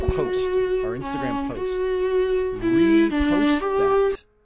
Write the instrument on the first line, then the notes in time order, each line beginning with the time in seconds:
viola
0.00 F#4
1.00 C#4
1.56 F#4
2.61 E4
3.10 D4
3.60 G4